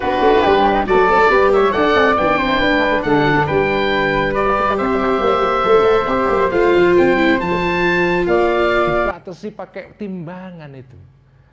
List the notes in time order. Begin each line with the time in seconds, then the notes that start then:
0.00 B3 D4 F#4 B4
0.20 A3
0.41 G3 G4
0.86 F#3 F#4 A4 D5
1.08 A4
1.28 G3 G4 B4
1.52 C#5 E5
1.71 D4 A4 D5 F#5
1.94 C4
2.16 B3 D4 G5
2.37 C4 C5
2.59 D4 B4
3.02 D3 A4 F#5
3.46 G3 B4 G5
4.34 G4 D5
4.77 C4 C5 E5
5.20 A#3
5.63 A3 A4
6.07 C4 G4
6.29 A#3
6.50 A3 F4 F5
6.75 F3
6.97 C4 G5
7.16 E4
7.37 F3 F4 A5
8.26 A#3 D5 F5